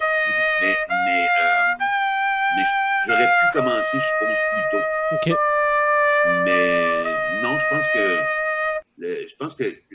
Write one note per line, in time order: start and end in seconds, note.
0.00 0.87 D#5
0.89 1.77 F5
1.79 3.08 G5
3.08 3.52 F5
3.54 5.29 D#5
5.29 7.03 D5
7.03 8.80 D#5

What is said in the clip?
Mhm. Mais, mais, euh, mais j'aurais pu commencer, je suppose, plus tôt. OK. Mais non, je pense que je pense que